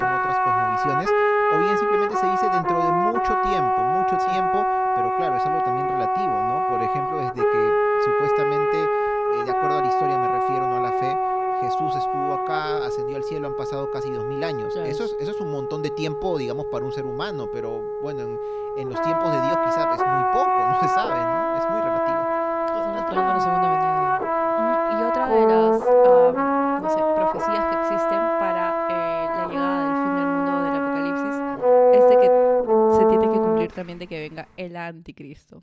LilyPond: \new Staff \with { instrumentName = "trombone" } { \time 4/4 \tempo 4 = 57 fis'4 gis'4 fis'8 f'8 fis'4~ | fis'2. gis'4~ | gis'4 fis'2. | gis'1~ |
gis'2 e'4 fis'4 | e'2 fis'4 e'4 | a8 b8 cis'8 dis'8 e'2 | cis'2 b4 a4 | }